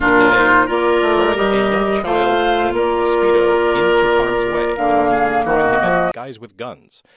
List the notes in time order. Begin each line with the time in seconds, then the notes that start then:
0.00 A#2 D4 F4 A#4
0.34 D#4 C5
0.66 A#3 F4 A#4 D5
1.02 A3
1.34 G3 G4 D#5
2.04 A3 F4 C5 F5
2.72 A#3 A#4 D5
4.76 D3 A#3 F5
5.10 G#4
5.45 D#3 F#4 D#5
5.82 F3